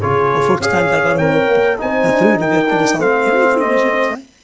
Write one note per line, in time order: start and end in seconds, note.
0.00 0.59 C#3
0.00 0.61 F4
0.00 0.59 G#4
0.00 0.60 C#5
0.59 1.18 C#4
0.59 1.19 G#4
0.59 1.80 C#5
0.59 1.18 F5
1.18 1.47 C4
1.18 1.78 A#4
1.18 1.77 G5
1.47 1.77 A#3
1.78 2.11 C4
1.78 2.67 D#4
1.78 2.39 C5
1.78 2.39 G#5
2.11 2.38 D4
2.38 2.97 D#4
2.38 2.98 A#4
2.38 3.00 G5
2.68 2.98 D4
2.97 4.15 A3
2.97 4.15 C4
2.97 4.15 C5
2.97 3.59 F5
3.59 4.15 D#5